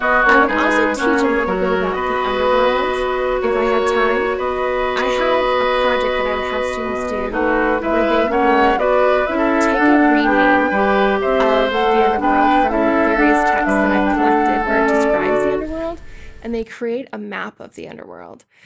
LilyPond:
<<
  \new Staff \with { instrumentName = "flute" } { \time 4/4 \tempo 4 = 123 dis''8 cis''8 b'4 cis''2 | dis''2. cis''4~ | cis''4 dis''2.~ | dis''2. b'4 |
e''4 fis''4 d''4 e''4 | fis''4 g''2 e''4 | fis''4 g''4 e''4 fis''4 | e''8 fis''16 g''16 fis''4 e''8 d''4. | }
  \new Staff \with { instrumentName = "oboe" } { \time 4/4 fis'4 gis'4 fis'8 gis'8 ais'4 | b'2. cis''4~ | cis''4 b'2.~ | b'2. fis'4 |
b'4 cis''4 b'4~ b'16 a'8.~ | a'4 g'4 b'4 c''4~ | c''4 b'4 a'2 | b'4 a'2. | }
  \new Staff \with { instrumentName = "clarinet" } { \time 4/4 b8 cis'8 dis'4 cis'4 fis'4~ | fis'1~ | fis'1~ | fis'2. dis'4 |
e'4 cis'4 fis'4 e'4 | d'2 g'2 | a'4 d'4 e'4 d'4~ | d'2 cis'4 fis'4 | }
  \new Staff \with { instrumentName = "bassoon" } { \time 4/4 b8 ais8 gis4 ais4 fis4 | b2. ais4~ | ais4 b2.~ | b2 b,4 a4 |
gis4 ais4 b4 cis'4 | d'4 b4 g4 c'4 | a4 b4 cis'4 d'4 | g4 a2 d4 | }
>>